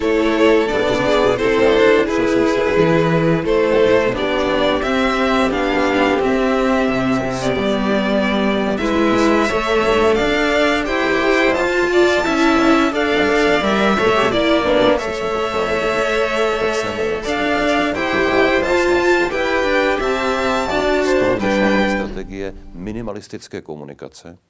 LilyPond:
<<
  \new Staff \with { instrumentName = "violin" } { \time 4/4 \tempo 4 = 87 cis''4 d''4 c''4 b'4~ | b'4 c''4 d''4 e''4 | f''4 e''4.~ e''16 d''4~ d''16~ | d''8. e''2 f''4 g''16~ |
g''8. a''2 f''4 e''16~ | e''8. d''4 e''2~ e''16~ | e''4 f''4 g''4 a''4 | g''4 a''2 g''4 | }
  \new Staff \with { instrumentName = "violin" } { \time 4/4 a'4. gis'8 a'4 gis'4~ | gis'4 a'4 g'2~ | g'1~ | g'8. b'4 cis''4 d''4 c''16~ |
c''4~ c''16 d''8 e''4 d''4~ d''16~ | d''16 cis''8 d''8 b8 cis''2~ cis''16~ | cis''4 d''4 c''2 | b'4 e''4 d''8 c''8 b'4 | }
  \new Staff \with { instrumentName = "viola" } { \time 4/4 e'4 d'4 e'2~ | e'2 d'4 c'4 | d'4 c'4.~ c'16 b4~ b16~ | b8. e'4 a'2 g'16~ |
g'8. f'4 e'4 a'4 ais'16~ | ais'16 a'16 g'16 e'8 d'8 a'2~ a'16~ | a'2 g'4 f'4 | g'2 fis'4 d'4 | }
  \new Staff \with { instrumentName = "cello" } { \time 4/4 a4 b4 c'8 d'8 e'4 | e4 a4 b4 c'4 | b4 c'4 c4 g4~ | g8. gis4 a4 d'4 e'16~ |
e'8. f'4 cis'4 d'4 g16~ | g16 a8 ais4 a2~ a16~ | a4 d'4 e'4 f'4 | e'8 d'8 c'4 d'4 g4 | }
>>